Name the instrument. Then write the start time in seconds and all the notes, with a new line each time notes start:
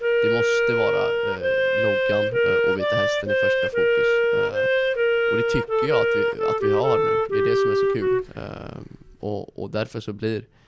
clarinet
0.00 A#4
1.40 C5
2.32 A#4
2.78 D5
3.25 C5
3.72 A#4
4.52 C5
4.96 A#4
5.68 A4
5.88 A#4
6.37 A4
6.60 G4
6.81 A4
7.29 G4
7.98 F#4